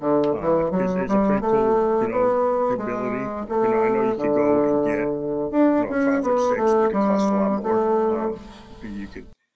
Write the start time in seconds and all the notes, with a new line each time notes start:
0.00 D3
0.40 E3
0.70 F#3
1.08 G3
1.40 A3
2.11 B3
2.77 G#3
3.49 A3
4.16 D3
5.50 D4
5.89 C#4
6.22 B3
6.56 A3
6.92 G3
7.62 A3